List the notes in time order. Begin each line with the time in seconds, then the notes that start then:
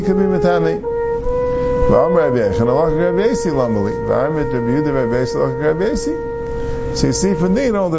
0.00 G#4
0.82 A#4
1.22 B4
2.42 A#4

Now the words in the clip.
could be Matami. V'am Rav Yechan, Alach Rav Yesi Lamali, V'am Rav Yehuda Rav Yesi, Alach Rav Yesi. So you see, from there don't do